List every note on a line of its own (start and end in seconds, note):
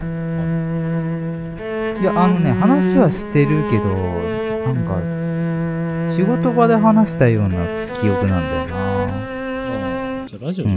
0.00 1.58 E3
1.58 1.96 A3
1.96 2.34 G#3
2.34 3.13 F#3
3.18 3.97 G#3
3.97 4.74 A3
4.74 7.50 E3
7.50 7.88 A3
7.88 8.28 B3
8.29 8.68 C4
8.69 9.08 B3
9.08 10.27 C4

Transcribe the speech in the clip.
な？あいや、あのね、話はしてるけど、なんか、仕事場で話したような記憶なんだよな。ああ、じゃあラジオじゃん。